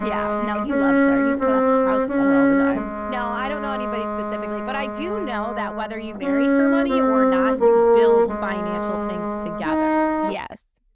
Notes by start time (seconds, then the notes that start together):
0.00 G#3
0.68 C#4
1.39 C4
2.08 C#4
2.74 G#3
6.20 C#4
6.88 C4
7.59 A#3
8.27 G#3
9.64 D#4